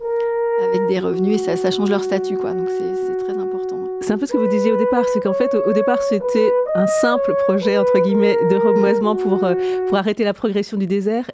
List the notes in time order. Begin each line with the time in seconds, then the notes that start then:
0.00 A#4
0.96 F#4
4.29 B4
5.24 C#5
6.20 B4
6.66 D#5
7.12 C#5
7.61 B4
8.09 A#4
9.03 F#4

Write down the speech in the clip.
avec des revenus et ça, ça, change leur statut. Quoi. Donc c'est très important. C'est un peu ce que vous disiez au départ, c'est qu'en fait, au, départ, c'était un simple projet, entre guillemets, de reboisement pour, euh, pour arrêter la progression du désert.